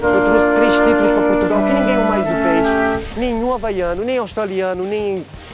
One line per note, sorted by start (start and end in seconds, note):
0.00 1.50 A#3
0.00 2.25 D4
0.00 1.49 F4
0.00 1.50 D5
1.49 2.26 G3
1.49 2.24 B4
1.49 3.00 E5
2.24 3.02 A3
2.24 3.00 C#4
2.24 2.61 A4
2.63 3.00 G4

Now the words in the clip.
Eu trouxe três títulos para Portugal que ninguém mais o fez, nenhum havaiano, nem australiano, nem uh,